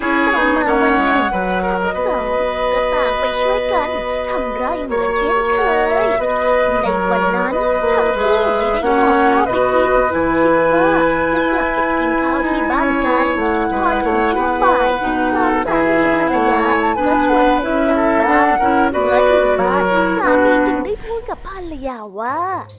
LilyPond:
<<
  \new Staff \with { instrumentName = "flute" } { \time 4/4 \tempo 4 = 92 cis''4 fis''4.~ fis''16 dis''4~ dis''16~ | dis''2.~ dis''8 cis''8~ | cis''8 fis''8 e''8 dis''4 cis''4 dis''8~ | dis''8 e''4 fis''4 dis''4 gis''8~ |
gis''1~ | gis''8 fis''2.~ fis''8 | e''4 fis''8 gis''16 a''16 gis''8 fis''8 e''4 | fis''4 d''4 cis''4 b'4 | }
  \new Staff \with { instrumentName = "oboe" } { \time 4/4 gis'4 cis''4 b'8 ais'8 b'4~ | b'2.~ b'8 cis''8~ | cis''4. b'4 ais'4 b'8~ | b'4. cis''4 b'4.~ |
b'2.~ b'8 cis''8~ | cis''4 b'8 cis''8 b'4. a'8 | gis'4 cis''4 b'4. a'8~ | a'8 ais'8 b'4 ais'4 fis'4 | }
  \new Staff \with { instrumentName = "clarinet" } { \time 4/4 e'8 dis'8 cis'4 fis'2~ | fis'1~ | fis'1~ | fis'8 gis'4 cis'4 fis'4 e'8~ |
e'1~ | e'2. dis'4 | e'2 d'4 e'4 | d'8 e'8 fis'4. e'8 d'4 | }
  \new Staff \with { instrumentName = "bassoon" } { \time 4/4 cis'8 b8 ais8 gis8 fis4 b4~ | b2.~ b8 ais8~ | ais4. b4 fis4 b8 | ais8 gis4 ais4 b4 e8~ |
e4. e'4. dis'8 cis'8 | b8 a8 gis8 a8 b4 b,4 | e4 a4 b4 cis'4 | d'8 cis'8 b4 fis4 b4 | }
>>